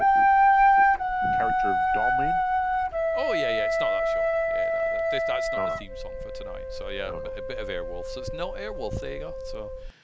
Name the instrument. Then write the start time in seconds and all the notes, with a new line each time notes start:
flute
0.00 G5
0.97 F#5
2.91 E5
5.81 C5